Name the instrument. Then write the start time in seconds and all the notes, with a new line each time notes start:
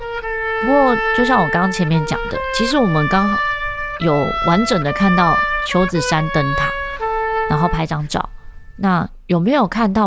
oboe
0.00 A#4
0.22 A4
1.92 A#4
2.33 C5
2.74 D5
4.00 E5
4.87 D5
5.69 C#5
5.93 B4
6.16 C#5
6.99 A4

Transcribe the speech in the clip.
不过，就像我刚刚前面讲的，其实我们刚好有完整的看到求子山灯塔。然后拍张照，那有没有看到？